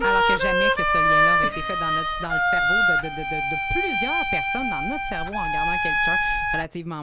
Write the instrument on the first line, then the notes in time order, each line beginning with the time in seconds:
oboe
0.00 A#4
0.39 C5
0.76 D5
1.51 D#5
2.29 F5
3.02 G5
5.32 G#5